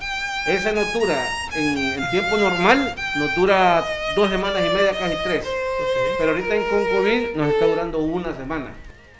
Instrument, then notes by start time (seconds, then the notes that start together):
violin
0.00 G5
0.75 G#5
1.00 A#5
1.51 G#5
1.76 G5
1.97 F5
2.96 G5
3.46 D#5
4.43 D5
4.92 D#5
5.44 C5
6.39 A#4
7.41 A4